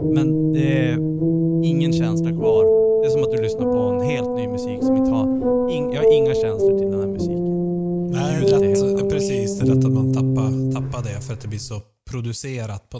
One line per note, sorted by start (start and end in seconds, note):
0.00 1.18 D#3
1.18 2.38 E3
2.39 3.58 A3
3.58 4.78 B3
4.80 5.40 C4
5.42 5.98 B3
5.98 6.57 A3
6.57 7.17 G3
7.18 8.38 F3
8.39 9.59 G3
9.61 10.81 C3